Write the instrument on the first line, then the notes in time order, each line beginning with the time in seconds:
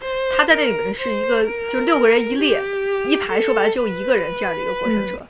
violin
0.01 C5
0.47 A#4
0.97 C5
1.43 A#4
2.37 G4
3.28 A4
3.76 B4